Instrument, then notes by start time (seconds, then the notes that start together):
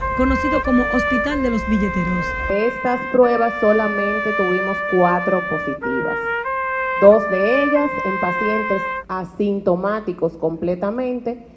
trumpet
0.00 C5
0.63 D5
1.30 C5
3.21 D5
5.81 A#4
6.44 C5
7.11 D5
7.74 C5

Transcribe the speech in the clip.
conocido como Hospital de los Billeteros. Estas pruebas solamente tuvimos cuatro positivas, dos de ellas en pacientes asintomáticos completamente